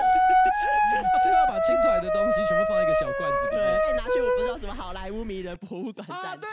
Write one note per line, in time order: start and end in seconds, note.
0.00 0.50 F#5
0.50 1.00 G#5
1.01 1.51 F#5
1.52 2.03 E5
2.03 3.04 D#5
3.04 3.50 C#5
3.50 4.00 D#5
4.05 4.56 B4